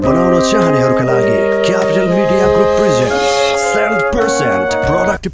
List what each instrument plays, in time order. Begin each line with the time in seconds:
0.00 tuba C4, trombone G4, horn C5, trumpet D#5
0.52 trombone G#4
1.05 tuba G3, trombone A#4, horn C#5
2.05 tuba G#3, trombone G#4, horn C5
3.07 tuba C#4, horn C#5, trumpet F5
3.62 horn C5
3.89 horn C#5
4.15 tuba A#3, trombone C#4, trumpet F#5
4.69 trombone D#4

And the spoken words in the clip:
बनाउन चाहनेहरूका लागि capital media group present cent percent product